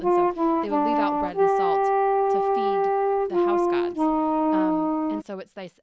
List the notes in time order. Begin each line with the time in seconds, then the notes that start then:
0.00 F4
0.33 E4
0.66 D4
1.33 G4
3.28 F4
3.92 D#4